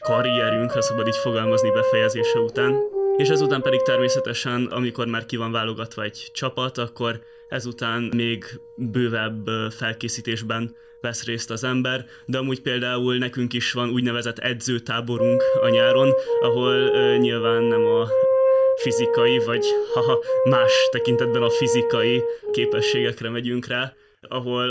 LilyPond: \new Staff \with { instrumentName = "horn" } { \time 4/4 \tempo 4 = 83 dis''4 cis''4 c''4 ais'8 gis'8 | g'4 c''4 ais'2~ | ais'1~ | ais'1~ |
ais'1~ | ais'4 c''4. ais'8 gis'4 | ais'4 c''4 ais'4 gis'8 ais'8 | c''4 ais'2 gis'4 | }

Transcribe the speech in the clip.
karrierünk, ha szabad így fogalmazni befejezése után. És ezután pedig természetesen, amikor már ki van válogatva egy csapat, akkor ezután még bővebb felkészítésben vesz részt az ember, de amúgy például nekünk is van úgynevezett edzőtáborunk a nyáron, ahol nyilván nem a fizikai, vagy haha, más tekintetben a fizikai képességekre megyünk rá, ahol